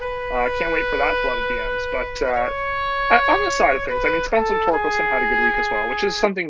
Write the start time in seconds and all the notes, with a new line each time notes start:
0.00 B4
2.34 C#5
3.89 B4
4.32 A4
4.72 G#4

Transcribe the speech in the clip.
uh, can't wait for that flood of DMs. But uh, on the side of things, I mean, Spencer Torkelson had a good week as well, which is something